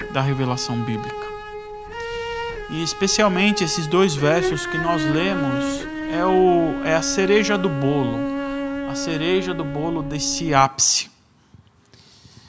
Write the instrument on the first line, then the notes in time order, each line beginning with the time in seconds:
cello
0.00 G#4
1.92 A#4
2.56 G#4
4.19 F#4
4.53 F4
4.85 D#4
5.15 C#4
5.82 D#4
6.45 C#4